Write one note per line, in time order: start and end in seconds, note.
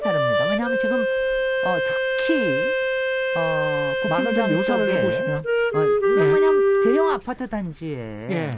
0.00 0.60 D5
0.61 5.41 C5
5.44 5.71 A#4
5.71 6.00 G#4
6.00 7.20 G4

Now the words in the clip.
다릅니다. 왜냐하면 지금 어 특히 어 국힘당 쪽에 해보시면. 어, 왜냐면 예. 대형 아파트 단지에 예.